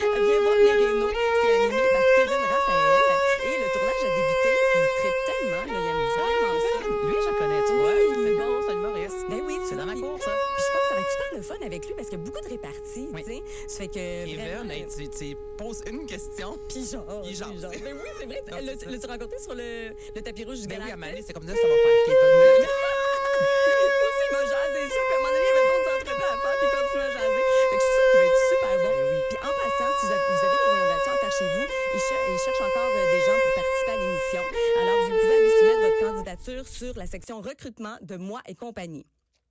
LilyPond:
\new Staff \with { instrumentName = "violin" } { \time 4/4 \tempo 4 = 53 gis'4 ais'8 c''8 cis''4 c''4~ | c''4 ais'4 gis'2 | fis'4 cis''4 gis'2~ | gis'1~ |
gis'2. ais'8 c''8 | cis''2 c''4 cis''4 | c''2 cis''2 | c''2~ c''8 ais'8 a'4 | }